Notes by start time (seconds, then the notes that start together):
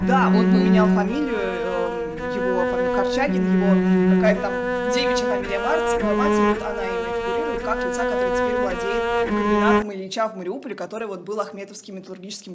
0.00 F#3
1.08 A#3
2.18 B3
3.27 F#3
4.35 B3
5.45 A#3
6.01 G#3
6.56 A#3
7.61 B3
8.71 A#3
9.29 G#3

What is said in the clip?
Да, он угу. поменял фамилию, эм, его фамилия Корчагин, его какая-то там девичья фамилия матери, вот она именно фигурирует как лица, который теперь владеет комбинатом Ильича в Мариуполе, который вот был Ахметовским металлургическим